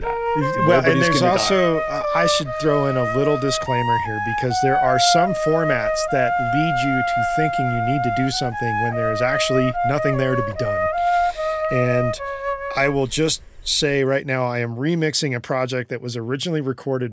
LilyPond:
\new Staff \with { instrumentName = "flute" } { \time 4/4 \tempo 4 = 148 ais'4 c''4 cis''4 dis''4~ | dis''4 d''4 dis''2~ | dis''4 ais''4 gis''4 fis''4 | f''4 dis''2 f''4~ |
f''1~ | f''8 fis''8 gis''4 dis''2 | f''8 dis''8 cis''4 dis''4 f''4 | dis''2 cis''2 | }